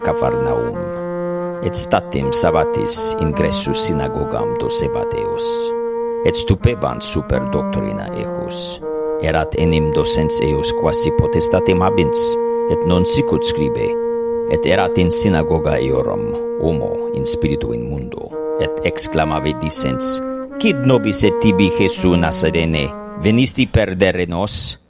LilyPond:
\new Staff \with { instrumentName = "bassoon" } { \time 4/4 \tempo 4 = 82 ais4 f2 ais4 | a8 g8 a4 ais2~ | ais4 gis4 g4 f4 | dis4 ais2.~ |
ais1~ | ais1~ | ais4 dis4 dis'4 c'4 | cis'4 ais4 fis4 gis4 | }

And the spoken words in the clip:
Cavarnaum, et statim sabbatis ingressus synagogam Dosebateus. Et stupebant super doctrina ejus. Erat enim docens eius quasi potestatem habens, et non sicut scribe, et erat in synagoga eorum, homo in spiritu in mundo, et exclamave dicens, quid nobis et tibi Jesu Nazarene, venisti perdere nos,